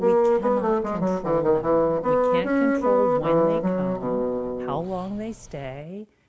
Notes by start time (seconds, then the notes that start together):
0.00 A#3
0.41 B3
0.61 A3
0.83 G#3
1.00 F#3
1.24 E3
1.42 D#3
1.61 E3
2.02 B3
2.43 C#4
2.80 B3
3.22 E3
3.62 F#3
3.99 B2